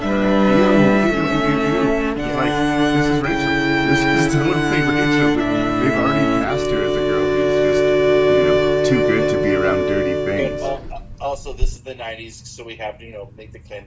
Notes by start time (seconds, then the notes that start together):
0.00 G3 D4 B4 E5
1.09 A3 C#4 A4
2.15 D3 D4 F#5
3.23 C#3 E4 G5
4.29 D3 F#5
4.83 D4
5.37 A2 E5
5.93 C#4
6.46 D3 F#4 D5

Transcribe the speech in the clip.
her, and ew, ew, ew, ew, ew, ew. It's Yeah. like this is Rachel. This is totally Rachel. Like they've already cast her as a girl who's just you know too good to be around dirty things. But also, this is the '90s, so we have to, you know, make the claim